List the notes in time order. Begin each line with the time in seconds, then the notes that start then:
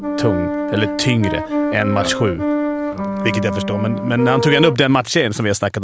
0.00 D4
1.20 D#4
1.48 D4
1.76 C4
2.37 D4
2.96 G3
4.16 A#3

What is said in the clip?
tung, eller tyngre än match 7. Vilket jag förstår, men, men han tog ändå upp den matchserien som vi har snackat